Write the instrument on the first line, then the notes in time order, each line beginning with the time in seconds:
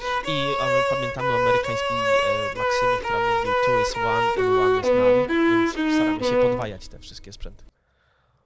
violin
0.00 B4
0.24 C#5
1.19 B4
1.63 C#5
2.55 B4
3.03 A#4
3.45 B4
3.94 A#4
4.37 F#4
4.83 B3
5.28 E4
5.76 D#4
6.20 B3